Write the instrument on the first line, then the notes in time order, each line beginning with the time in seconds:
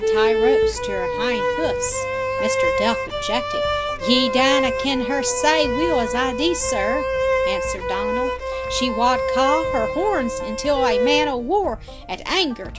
violin
0.00 A4
0.75 B4
1.91 C5
3.10 D5
3.99 C5
4.87 B4
6.60 C5
7.80 B4
8.39 C5
10.74 B4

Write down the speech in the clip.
tie ropes to her hind hoofs. Mr. Duff objected. Ye dinna ken her sae weel as I do, sir, answered Donal. She wad caw her horns until a man o' war had angered